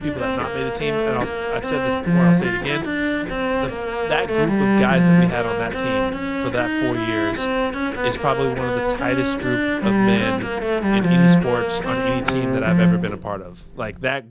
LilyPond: \new Staff \with { instrumentName = "cello" } { \time 4/4 \tempo 4 = 147 d'8 c'8 ais4 a4 ais4 | c'4 f4 f'8 e'8 d'4 | c'4 ais4. a8 g4 | f4 ais4 c'4 cis'4 |
dis'4 e'4 c'4 cis'8 b8 | ais4 b4 cis'4 d'4 | g4 c'8 ais8 a8 g8 f4 | ais4 c'4 c4 f4 | }